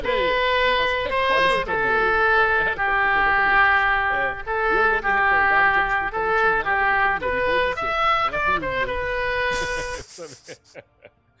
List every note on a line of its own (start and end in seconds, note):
0.03 1.10 B4
1.10 1.65 C5
1.67 2.76 A4
2.76 4.43 G4
4.46 5.02 A4
5.02 6.11 G4
6.11 6.64 A4
6.64 7.20 G4
7.21 7.76 B4
7.76 8.31 E5
8.32 8.59 D5
8.61 8.87 C5
8.87 9.98 B4